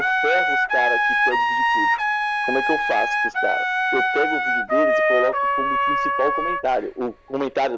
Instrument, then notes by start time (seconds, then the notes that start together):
trumpet
0.00 F#5
0.69 G#5
1.31 A#5
1.98 G#5
3.34 F#5
4.68 D#5
5.32 C#5